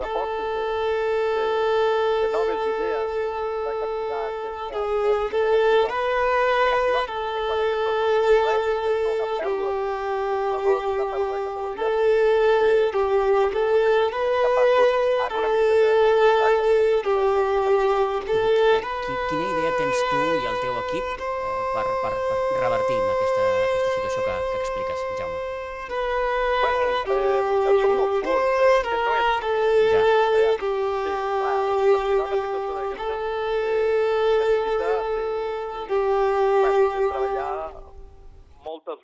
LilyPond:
\new Staff \with { instrumentName = "violin" } { \time 4/4 \tempo 4 = 51 a'1 | gis'8 a'8 b'4 a'2 | g'2 a'4 g'8 a'8 | b'4 a'4. g'4 a'8 |
b'2 c''2~ | c''2 b'4 g'4 | c''8 ais'8 a'4 g'2 | a'2~ a'8 g'4. | }